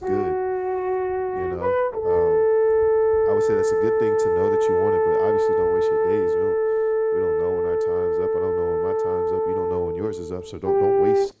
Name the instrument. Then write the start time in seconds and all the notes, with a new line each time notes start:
horn
0.01 F#4
1.60 B4
1.93 A4
10.64 G4